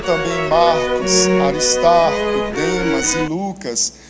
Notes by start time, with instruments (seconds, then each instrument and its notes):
0.00 cello A#3, viola F#4, violin C#5 F#5
0.28 violin E5
0.51 cello B3, violin B4 D#5
1.00 cello F#3, violin A#4 C#5
1.49 cello B3, violin B4 D#5
2.01 cello G#3, viola G#4
2.52 cello D#4, viola F#4, violin A#4 F#5
2.76 cello C#4, viola E4
3.02 cello B3, viola D#4, violin B4